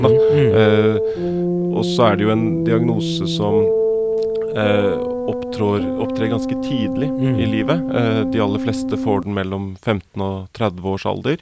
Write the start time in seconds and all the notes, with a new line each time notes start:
0.01 A3
1.15 F3
2.31 E3
3.46 A3
4.60 B3
5.77 C4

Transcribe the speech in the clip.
Mm -hmm. eh, og så er det jo en diagnose som eh, opptrår, opptrer ganske tidlig mm. i livet. Eh, de aller fleste får den mellom 15 og 30 års alder.